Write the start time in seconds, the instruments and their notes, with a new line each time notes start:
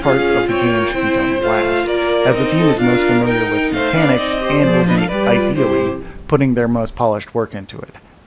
0.00 cello C#4, viola F4, violin G#4 F5
0.47 cello C4, violin C#5 G5
0.69 cello A#3
0.93 cello C4, viola E4, violin C5
1.39 cello A3, viola F4, violin F5
1.84 cello A#3, violin A#4 D5
2.31 cello C4, viola D#4, violin D#5
2.57 violin A4
2.75 cello D4, viola F4, violin A#4 F5
3.24 cello D#4, viola D#4, violin G5
3.72 cello A3, violin C5 F5
3.94 cello B3, viola D4, violin D5
4.16 cello C4, viola D#4, violin D#5
4.40 viola G4, violin C5
4.61 cello F3, viola G#4, violin D5
4.86 viola D4, violin B4 D#5
4.97 violin A4 F5
5.07 cello G3, viola G4, violin B4 D5
5.33 viola F4
5.53 cello C3, viola E4, violin G4 C5